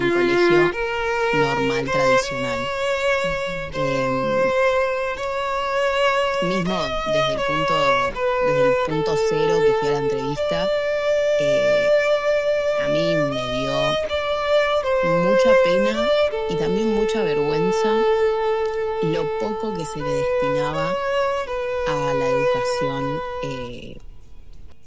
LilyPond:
\new Staff \with { instrumentName = "violin" } { \time 4/4 \tempo 4 = 81 f'4 ais'4. c''8 cis''4~ | cis''4 c''2 cis''4~ | cis''4 dis''4 cis''4 b'4 | a'2 d''2~ |
d''2 dis''4 d''4 | c''4. d''8 a'2~ | a'2. b'4 | cis''4 b'2. | }